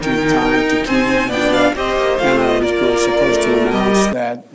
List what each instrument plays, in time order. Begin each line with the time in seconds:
0.00 cello D#3, viola D#4, violin A#4 G5
0.42 cello D#4
0.85 cello C4, violin C5 G#5
1.27 cello B3, violin D5 G5
1.33 viola D4
1.52 violin F5
1.75 cello C4, viola G4, violin C5 D#5
1.96 cello A#3
2.17 cello A3, viola F4, violin F5
2.41 violin D#5
2.60 cello A#3, violin A#4 D5
3.29 cello A3
3.70 cello G3, viola G4, violin D#5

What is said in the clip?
13th time to Kiev. And, uh, and I was going, supposed to announce that